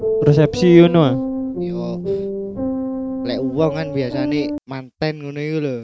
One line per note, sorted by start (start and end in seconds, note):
0.00 0.51 A3
0.52 1.03 B3
1.04 1.54 C4
1.54 2.04 F3
2.04 2.55 G3
2.55 3.58 C4
3.58 4.10 C#4
4.11 4.58 D4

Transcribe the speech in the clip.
Resepsi ngono ah. Yo lek uang kan biasane manten ngono iku lho.